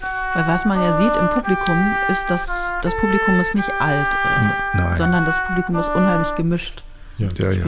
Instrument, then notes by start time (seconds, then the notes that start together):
oboe
0.00 F#4
0.73 D4
1.43 G4
2.47 F4
2.84 A4
3.56 G4
4.98 F#4
5.72 D4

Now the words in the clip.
Weil was man ja sieht im Publikum, ist, dass das Publikum ist nicht alt, äh, sondern das Publikum ist unheimlich gemischt. Ja. Ich ja, bin ja.